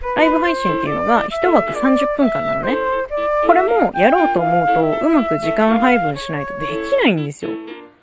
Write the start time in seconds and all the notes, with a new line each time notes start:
0.02 B4
0.43 C5
0.86 D5
1.30 E5
1.74 D5
2.20 E5
2.63 C5
3.10 D5
3.48 E5
3.68 F5
3.93 G5
4.38 F5
4.82 E5
5.69 F5
6.14 C#5